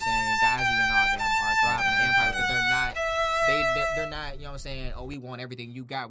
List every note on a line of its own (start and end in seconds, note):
0.00 0.57 A5
0.57 1.16 G5
1.19 1.77 A5
1.77 2.32 G5
2.32 2.91 F#5
2.95 4.12 E5